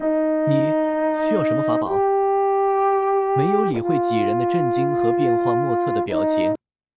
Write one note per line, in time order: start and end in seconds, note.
0.00 1.86 D#4
1.86 3.73 G4
3.75 6.09 F4
6.09 6.55 D#4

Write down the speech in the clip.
：“你需要什么法宝？”没有理会几人的震惊和变化莫测的表情，